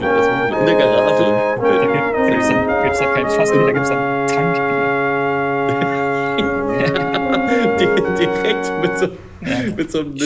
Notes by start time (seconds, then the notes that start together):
0.00 A#3 C#4 A#4 G5
0.49 G#3 D#4 C5 G#5
1.59 A#3 C#4 A#4 G5
1.88 F5
2.13 C4 D#4 D#5
2.42 G#4
2.67 C#4 F5
2.95 C#4
3.22 G#3 D#5
3.46 C4
3.71 C#3 C#4 F5
6.42 C#4
6.68 D#5
6.96 F5
7.23 C4
7.48 A#3 A#4
7.76 G#3
8.03 F#3 F#5